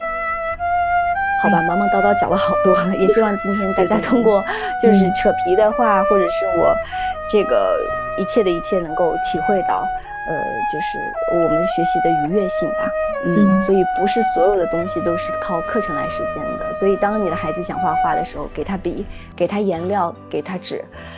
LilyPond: \new Staff \with { instrumentName = "flute" } { \time 4/4 \tempo 4 = 105 e''4 f''4 g''4 f''4 | d''4 e''2. | fis''2 d''4 e''4 | fis''8 dis''2. fis''8~ |
fis''4. gis''2 e''8~ | e''8 fis''4 dis''4. cis''4 | fis''4. e''8 dis''2~ | dis''2. fis''4 | }